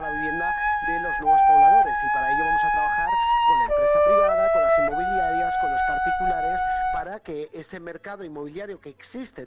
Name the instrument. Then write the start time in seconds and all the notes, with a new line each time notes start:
flute
0.00 G#5
1.24 G5
1.84 G#5
3.06 A#5
3.68 D5
4.28 E5
4.89 F#5